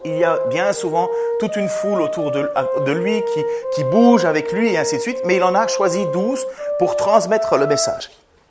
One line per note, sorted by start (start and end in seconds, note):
0.00 0.73 C5
0.73 1.46 A#4
1.46 2.18 D#5
2.18 2.54 D5
2.54 2.90 C5
2.90 3.61 A#4
3.61 4.34 C5
4.35 5.08 A#4
5.10 6.56 C5
6.57 7.29 D5
7.29 8.00 E5